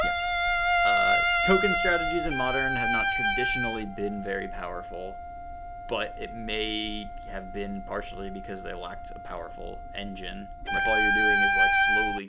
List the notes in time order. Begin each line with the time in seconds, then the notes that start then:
0.00 F5
2.30 G5
3.82 F5
10.66 G5